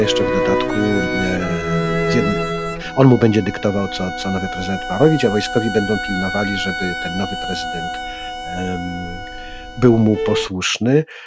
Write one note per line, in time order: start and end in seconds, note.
0.00 1.41 B2
0.00 1.40 D#4
0.00 0.70 F#4
0.00 0.68 B4
0.68 10.12 B4
0.68 1.38 F#5
1.39 2.81 E3
1.39 2.79 G#4
1.39 2.79 E5
2.79 10.47 B3
2.79 10.47 D#4
2.79 10.47 F#5
10.13 10.47 A4